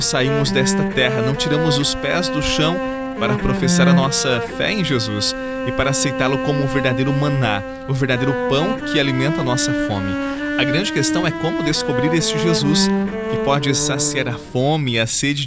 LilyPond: \new Staff \with { instrumentName = "cello" } { \time 4/4 \tempo 4 = 133 ais8 a8 g4 a4 b4 | c'2. gis8 g8 | f4 ais4 c'2~ | c'1~ |
c'2 b4 c'8 d'8 | e'4 d'4 cis'4 d'4 | dis'4 e'4 b4 a4 | g4 a4 d2 | }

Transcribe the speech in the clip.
saímos desta terra, não tiramos os pés do chão para professar a nossa fé em Jesus e para aceitá-lo como o verdadeiro maná, o verdadeiro pão que alimenta a nossa fome. A grande questão é como descobrir este Jesus que pode saciar a fome e a sede